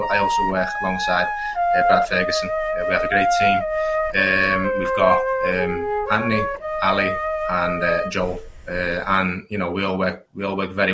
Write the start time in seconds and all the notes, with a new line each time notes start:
0.00 A#5
0.54 G#5
1.55 F5
2.08 D#5
3.09 F5
3.60 D#5
4.15 C#5
4.63 C5
5.56 G#4
6.05 C#5
6.59 D#5